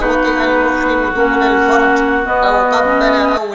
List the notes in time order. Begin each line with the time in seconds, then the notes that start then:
0.00 B3 D#4 F#4 B4
1.15 A#3 C#4 F#5
2.23 B3 D#5
2.84 C#4